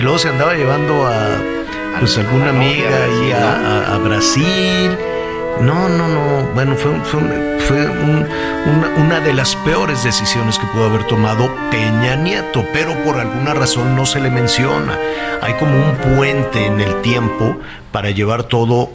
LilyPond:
<<
  \new Staff \with { instrumentName = "trumpet" } { \time 4/4 \tempo 4 = 109 e''4 dis''4 cis''4 b'4 | e''4 cis''4 b'4 cis''4 | dis''4 e''2.~ | e''4 fis''2 a''4~ |
a''4 ais''2.~ | ais''4 a''4 g''2~ | g''4 f''2 g''8 f''8 | dis''4 f''8 dis''8 d''4 c''4 | }
  \new Staff \with { instrumentName = "viola" } { \time 4/4 b'2 gis'8 ais'8 b'4~ | b'4 a'4 gis'8 fis'8 e'4 | a'2 gis'2 | a'1 |
d''1~ | d''2 ais'2 | c''2 ais'2 | c''8 ais'8 gis'4 g'2 | }
  \new Staff \with { instrumentName = "cello" } { \time 4/4 gis'4 fis'4 e'4 dis'4 | gis'4 fis'8 e'8 dis'4 cis'4 | fis'4 b2. | cis'4 d'2 e'4 |
fis'4 g'2.~ | g'4 f'4 dis'2~ | dis'2 d'4 dis'8 d'8 | c'4 d'8 c'4 b8 dis'4 | }
  \new Staff \with { instrumentName = "bassoon" } { \time 4/4 e4 b4 cis'4 gis8 fis8 | e4 fis4 gis4 a8 gis8 | fis4 e2. | a4 d'2 cis'4 |
d'4 g2~ g8 a8 | ais8 c'8 d'4 dis'4. d'8 | c'8 ais8 gis4 ais4 dis4 | gis8 g8 f4 g4 c4 | }
>>